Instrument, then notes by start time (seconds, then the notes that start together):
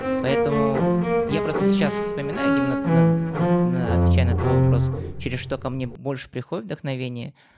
double bass
0.00 C4
0.27 A#3
0.50 A3
0.78 F3
1.02 A#3
1.29 G#3
1.57 G3
1.82 G#3
2.35 C#4
2.84 E3
3.39 F3
3.85 F2
4.42 C3